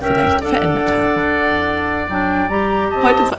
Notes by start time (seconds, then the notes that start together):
0.00 C#4 A#4 E5 G5
0.40 D4 A4 D5 F#5
2.09 F#3 D4 G5
2.48 G3 G4 A#5
2.90 C4 D#5 A5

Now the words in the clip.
vielleicht verändert haben. Heute zu